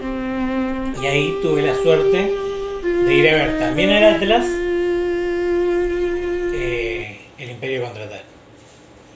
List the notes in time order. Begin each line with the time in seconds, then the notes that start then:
0.00 C4
0.96 G4
2.83 F4
3.30 D#4
3.75 D4
3.98 E4
4.23 F4